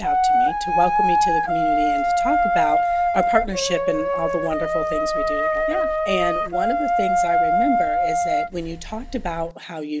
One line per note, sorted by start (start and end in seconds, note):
0.00 0.48 F#5
0.48 1.46 G#5
1.46 3.46 F5
3.51 4.49 C#5
4.49 6.49 D#5
6.51 8.51 F5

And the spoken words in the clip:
out to me to welcome me to the community and to talk about our partnership and all the wonderful things we do together. Yeah. And one of the things I remember is that when you talked about how you